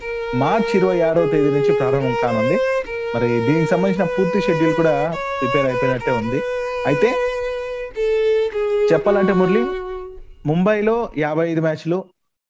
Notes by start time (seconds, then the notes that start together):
0.00 A#4
1.16 G#4
2.01 A#4
2.27 C5
2.85 A#4
3.96 B4
5.13 C#5
5.67 B4
6.00 A#4
6.22 B4
7.95 A4
8.53 G#4
9.04 F#4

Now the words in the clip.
March ఇరవై ఆరో తేదీ నుంచి ప్రారంభం కానుంది. మరి దీనికి సంబంధించిన పూర్తి షెడ్యూల్ కూడా ప్రిపేర్ అయిపోయినట్టే ఉంది. అయితే చెప్పాలంటే మురళి ముంబైలో యాభై ఐదు మ్యాచ్లు